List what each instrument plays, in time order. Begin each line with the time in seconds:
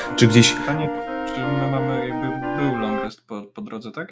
0.00 bassoon A#2, clarinet D4, oboe F4, flute A#4
0.67 bassoon A#3, oboe A#4, flute F5
1.03 bassoon C4, clarinet D#4
1.40 bassoon D4, clarinet F4
1.71 bassoon A#3, clarinet D4
2.06 clarinet D#4, bassoon D#4, flute G5
2.39 bassoon D4, clarinet F4, oboe B4
2.72 bassoon C4, clarinet G4, oboe C5